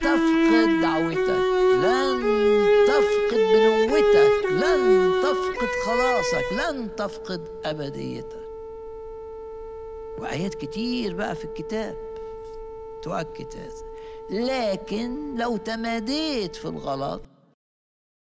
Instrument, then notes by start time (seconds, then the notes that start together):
violin
0.01 E4
1.13 F#4
2.21 G#4
3.33 A4
3.89 G#4
4.43 F#4
5.55 B4
6.65 A4